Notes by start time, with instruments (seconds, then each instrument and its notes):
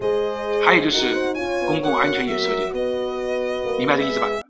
0.00 tuba G#3, horn G#4 C5, violin D#5
0.90 tuba D#4, horn F#4 A#4, violin F#5
1.13 horn C5
1.34 tuba C#4, horn F4 C#5, violin G#5
1.60 tuba B3
1.80 tuba A#3, horn F#4, violin F#5
2.27 tuba F#3, horn A#4, violin E5
2.72 tuba B3, horn B4, violin D#5
3.64 tuba A#3
3.96 tuba G#3, horn G#4, violin E5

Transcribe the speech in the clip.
还有就是公共安全也涉及了，明白这个意思吧？